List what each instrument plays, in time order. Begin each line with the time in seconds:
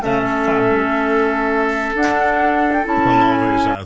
0.00 bassoon A3, clarinet C#4, oboe A4, flute E5
1.94 bassoon D4, clarinet D4, flute F#5
2.73 flute G5
2.84 bassoon C#4, clarinet E4, flute A5
3.31 flute G#5